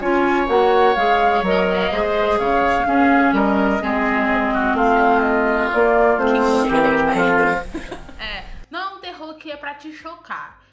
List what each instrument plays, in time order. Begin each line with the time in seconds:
0.00 bassoon C#4, clarinet F4, oboe C#5, flute G#5
0.47 bassoon A#3, clarinet F#4, flute F#5
0.95 bassoon G#3, clarinet G#4, flute F5
1.42 bassoon F#3, clarinet A#4, flute D#5
1.91 bassoon G#3, clarinet G#4, oboe C5
2.38 bassoon C#3, oboe C#5, flute F5
2.84 clarinet C#4, bassoon C#4, oboe G#4
3.32 bassoon G3, oboe A#4, flute D#5
3.81 bassoon G#3, clarinet C4, oboe G#4
4.53 oboe F#4
4.73 bassoon A3, oboe F4, flute F5
5.20 flute D#5
5.72 clarinet A#3, bassoon A#3, flute D5
6.17 bassoon A3, clarinet C4, flute C5
6.67 bassoon E3, oboe G4, flute A#4
7.12 bassoon F3, oboe F4, flute A4